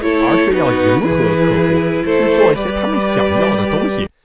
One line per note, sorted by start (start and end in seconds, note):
0.00 0.50 A3
0.00 0.50 E4
0.00 0.53 A4
0.00 0.52 C#5
0.50 1.02 B3
0.50 1.00 D#4
0.50 1.03 F#4
0.50 2.04 B4
1.01 2.03 E3
1.01 2.52 E4
1.01 2.04 G#4
2.05 2.55 A3
2.05 2.53 A4
2.05 2.55 C5
2.53 4.06 G3
2.53 4.06 G4
2.53 4.04 B4
2.53 4.06 D5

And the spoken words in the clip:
而是要迎合客户，去做一些他们想要的东西，